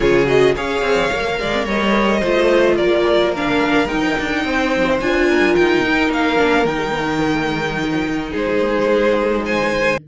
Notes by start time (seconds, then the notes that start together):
0.00 C#3 F4 G#4 C#5
0.26 F#4 D#5
0.55 C#4 G#4 C#5 F5
0.81 C4
1.11 A#3 A#4
1.39 G#3 D5
1.65 G3 C#5 D#5
2.19 A3 F4 C5
2.76 A#3 A#4 D5
3.35 D4 F5
3.87 D#4 G5
4.18 D4
4.44 C4 C5
5.00 D4 F4 G#5
5.28 A#4
5.55 D#4 G5
5.84 D#4
6.09 A#3 F5
6.37 D4
6.64 D#3 D#4 G5
8.30 G#3 G#4
8.36 C5
9.45 C5 G#5